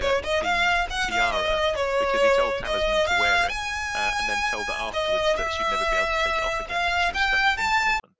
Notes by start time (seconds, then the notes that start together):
0.01 C#5
0.23 D#5
0.43 F5
0.90 F#5
1.10 F5
1.31 D#5
1.75 C#5
2.64 D#5
3.06 F5
3.48 G#5
4.93 D#5
5.36 E5
6.68 F5
7.14 G5
7.57 A5